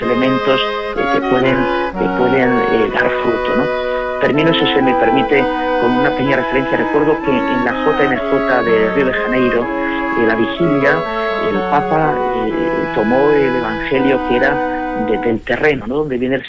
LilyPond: <<
  \new Staff \with { instrumentName = "flute" } { \time 4/4 \tempo 4 = 125 dis''2 f''8 fis''8 gis''4 | fis''2 dis''2~ | dis''4 e''8 fis''8 g''4 fis''4~ | fis''4 gis''2 a''4 |
gis''8 fis''8 e''4 dis''2 | cis''2 e''2 | fis''2 gis''2~ | gis''4 fis''2. | }
  \new Staff \with { instrumentName = "oboe" } { \time 4/4 c''2 cis''8 dis''8 b'4 | ais'4 cis''4 b'2~ | b'4 a'4 b'2~ | b'2. cis''4 |
dis''4 cis''2 c''4 | gis'2 cis''2~ | cis''4 b'2.~ | b'1 | }
  \new Staff \with { instrumentName = "clarinet" } { \time 4/4 gis'2~ gis'8 fis'8 f'4 | cis'4 fis'2.~ | fis'4 e'2 dis'4~ | dis'4 e'2. |
dis'4 gis'4 a'4 gis'8 fis'8 | e'2 gis'4 a'4~ | a'8 gis'8 fis'4 e'2~ | e'4 dis'2. | }
  \new Staff \with { instrumentName = "bassoon" } { \time 4/4 gis2 cis'4 cis4 | fis4 ais4 b2~ | b4 c'4 b8 a8 b4~ | b4 e'4 dis'4 cis'4 |
c'4 cis'4 fis4 gis4 | cis2 cis'8 b8 a8 gis8 | fis4 b4 e2~ | e4 b2. | }
>>